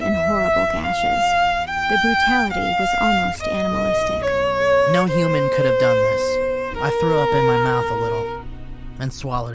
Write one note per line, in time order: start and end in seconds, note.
0.00 0.83 E5
0.83 1.66 F5
1.66 2.50 G5
2.50 3.34 F5
3.40 4.22 D#5
4.22 5.06 C#5
5.07 6.73 C5
6.73 8.42 A#4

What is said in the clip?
in horrible gashes. The brutality was almost animalistic. No human could have done this. I threw up in my mouth a little and swallowed